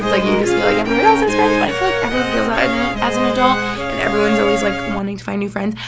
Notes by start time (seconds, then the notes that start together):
0.00 G#3 G#4 C5 D#5
0.23 F#4 A#4
0.42 C#4 F4 G#4 F5
0.64 C4 D#4
0.84 A#3 C#4 A#4 G5
1.26 G#3 D#4 C5 G#5
1.67 A#3 A#4 C#5 F#5
2.09 C4 G#4 D#5
2.52 C#4 C#5 F5
2.93 G#3 C5 D#5
3.35 F#5
3.74 C#4 C#5 F5